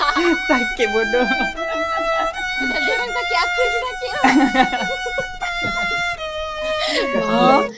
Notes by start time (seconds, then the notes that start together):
0.00 F#5
0.78 G5
1.56 E5
2.33 F#5
3.06 F5
3.86 F#5
5.40 F5
6.17 D#5
6.94 C#5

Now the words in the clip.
sakit bodoh. Tak ada orang sakit aku lagi sakit lah. Oh.